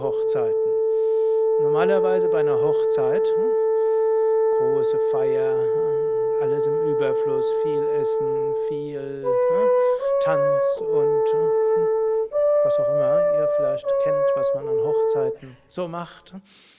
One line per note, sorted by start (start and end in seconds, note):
0.00 9.22 A4
9.22 9.99 B4
9.99 10.76 C#5
10.77 12.30 A4
12.31 13.83 D5
13.83 14.60 C#5
14.60 15.37 A4